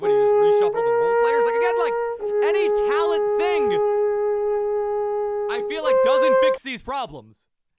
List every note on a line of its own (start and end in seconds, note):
0.02 0.73 G#4
0.73 2.19 A#4
2.19 5.82 G#4
5.82 6.55 C5